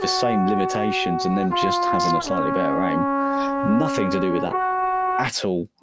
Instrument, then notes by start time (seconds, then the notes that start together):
trombone
0.00 F#4
1.50 F4
2.25 C#4
4.51 F#4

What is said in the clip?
the same limitations and them just having a slightly better aim. Nothing to do with that at all.